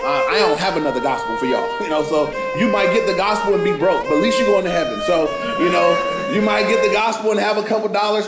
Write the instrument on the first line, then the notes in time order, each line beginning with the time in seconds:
violin
0.00 C5
0.29 A4
0.59 A#4
2.32 C5
3.23 A#4
3.51 G#4
3.79 A#4
4.04 C5
4.66 D#5
5.25 C#5
6.40 C5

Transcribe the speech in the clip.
Uh, I don't have another gospel for y'all, you know. So you might get the gospel and be broke, but at least you're going to heaven. So you know, you might get the gospel and have a couple dollars.